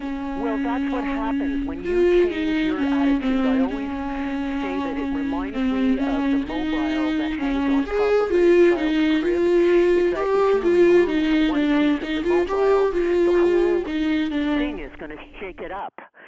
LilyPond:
\new Staff \with { instrumentName = "viola" } { \time 4/4 \tempo 4 = 130 cis'1 | f'4 dis'4 cis'4 c'4 | cis'1 | c'4 cis'4 dis'2 |
cis'4 gis'4 f'4 dis'4 | f'2 g'4 f'4 | dis'4 d'4 dis'8 f'8 g'4 | f'2 dis'4 d'4 | }